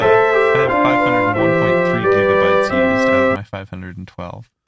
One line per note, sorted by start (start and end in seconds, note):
0.00 0.69 A3
0.00 0.33 A4
0.00 0.98 C5
0.00 0.67 E5
0.33 0.67 G4
0.67 1.35 D4
0.67 1.36 F4
0.67 1.34 F5
0.98 1.31 B4
1.32 1.66 E3
1.32 3.36 G4
1.32 1.99 C5
1.32 2.01 E5
1.66 2.00 F3
2.02 2.70 G3
2.02 2.69 B4
2.02 2.69 D5
2.69 3.36 C4
2.69 3.36 C5
2.69 3.36 E5